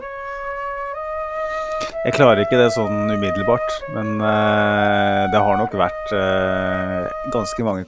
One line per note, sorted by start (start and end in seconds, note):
0.00 0.94 C#5
0.94 1.89 D#5
1.91 2.83 E5
2.83 3.78 D#5
3.79 4.73 C#5
4.73 5.68 F#5
5.70 7.61 D#5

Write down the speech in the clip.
det? Jeg klarer ikke det sånn umiddelbart, men uh, det har nok vært uh, ganske mange